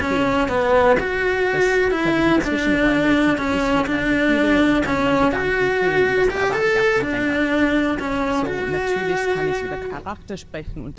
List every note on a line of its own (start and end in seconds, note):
0.00 0.48 C#4
0.48 0.96 B3
1.00 1.91 F#4
1.91 2.39 E4
2.43 3.37 D4
3.37 3.86 C#4
3.86 4.83 D4
4.85 5.31 C#4
5.31 6.28 F#4
6.30 6.53 G4
6.53 7.01 A4
7.01 7.98 D4
7.99 8.45 C#4
8.45 9.90 F#4